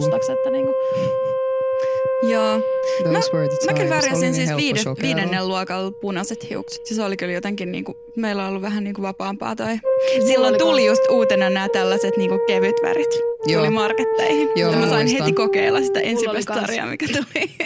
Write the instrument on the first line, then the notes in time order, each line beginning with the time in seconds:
horn
0.00 C5
4.44 A#4
9.83 C5
11.65 A#4
13.39 A4
15.21 G4